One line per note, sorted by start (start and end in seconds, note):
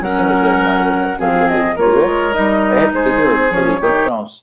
0.00 1.17 F#3
0.00 1.16 C#4
0.00 1.18 A#4
0.00 1.19 F#5
1.16 1.76 F3
1.16 1.75 C4
1.16 1.75 G#4
1.16 1.48 F5
1.48 1.77 D#5
1.75 2.05 A#3
1.75 2.32 F4
1.75 2.92 A#4
1.75 2.33 C#5
2.05 2.34 G#3
2.32 2.92 G3
2.32 3.49 D#4
2.32 2.91 D#5
2.92 3.21 G#3
2.92 3.81 G#4
2.92 3.52 C5
3.23 3.50 C4
3.50 3.79 F3
3.50 3.80 C#4
3.50 4.09 C#5
3.80 4.09 D#3
3.80 4.09 D#4
3.80 4.09 G4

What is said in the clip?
isim üzerinden yorum yapılabilir dediğin gibi. E, hep de diyorum Cleveland Browns